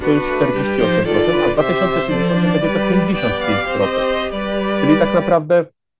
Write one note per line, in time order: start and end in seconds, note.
0.00 0.25 B3
0.00 0.76 D4
0.00 0.52 F#4
0.00 0.79 B4
0.27 0.53 A3
0.52 0.79 G3
0.52 1.04 G4
0.79 1.05 F3
0.79 1.05 D#4
0.79 1.04 C5
1.04 1.28 D#3
1.04 1.54 F4
1.04 1.30 A4
1.04 1.56 D5
1.28 1.55 D3
1.28 1.56 B4
1.54 2.08 C3
1.54 2.07 G4
1.54 2.60 C5
1.54 2.08 E5
2.08 2.61 F3
2.08 2.33 A4
2.08 3.13 D5
2.33 2.59 D4
2.60 3.10 G3
2.60 5.34 G4
2.60 3.12 B4
3.10 3.63 B3
3.10 3.65 D5
3.10 3.39 G5
3.39 3.79 F5
3.65 4.31 C4
3.65 4.30 C5
3.79 4.31 D#5
4.31 5.34 G3
4.31 5.34 B4
4.31 5.34 D5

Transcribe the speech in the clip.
to już 48%, a w 2050 będzie to 55%. Czyli tak naprawdę